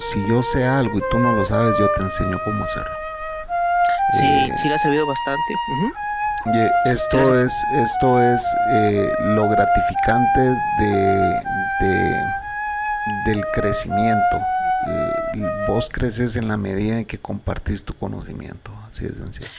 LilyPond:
\new Staff \with { instrumentName = "flute" } { \time 4/4 \tempo 4 = 121 ais'2 c''4 d''4 | dis''2. f''4 | g''4 gis''4 ais''2 | gis''4 f''4 dis''4 gis''4 |
fis''4 f''4 dis''4 f''4 | g''4 gis''4 f''4 g''4~ | g''4 gis''2 dis''4 | f''4 fis''4 e''4 dis''4 | }